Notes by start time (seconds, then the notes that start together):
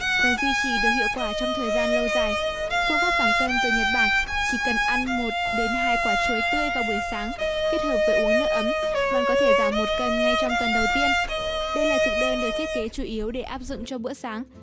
0.00 F#5
0.37 G#5
1.18 D#5
2.70 F5
3.47 G5
4.28 G#5
5.06 F5
7.38 D#5
8.94 C#5
9.72 D#5
10.49 F5
11.28 D#5